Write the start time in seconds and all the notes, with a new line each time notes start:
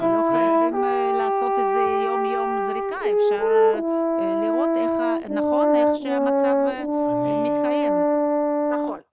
0.00 E4
0.72 G4
3.00 G#4
3.38 A4
3.74 E4
5.28 D4
6.00 C#4
6.77 D4